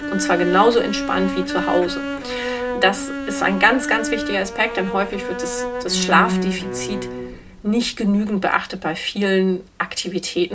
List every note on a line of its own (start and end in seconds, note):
0.00 0.73 D4
0.74 1.47 C#4
1.47 1.83 D4
1.85 2.21 C#4
2.21 2.94 B3
2.94 3.67 C#4
3.67 4.39 D4
4.39 5.12 A#3
5.12 5.85 B3
5.85 6.58 F#3
6.58 7.31 B2